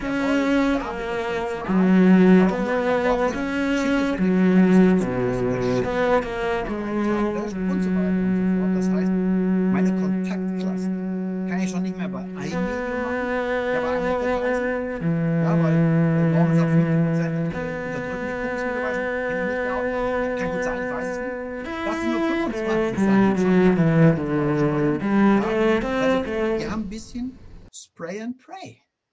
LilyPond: \new Staff \with { instrumentName = "cello" } { \time 4/4 \tempo 4 = 72 cis'4 ais4 fis4 b4 | cis'4 fis4 b,4 b8 ais8 | gis4 fis2.~ | fis2. b4~ |
b2 e2~ | e4 b2.~ | b2 e'4 a8 g8 | fis8 e8 d4 g8 a8 c'8 a8 | }